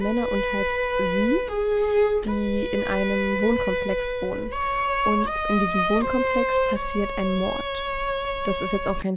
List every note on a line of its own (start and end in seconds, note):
0.00 1.48 B4
1.48 2.23 G#4
2.27 4.51 B4
4.51 5.26 C#5
5.26 6.01 D#5
6.01 6.75 C5
6.75 9.00 C#5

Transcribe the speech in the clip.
Männer und halt sie, die in einem Wohnkomplex wohnen. Und in diesem Wohnkomplex passiert ein Mord. Das ist jetzt auch kein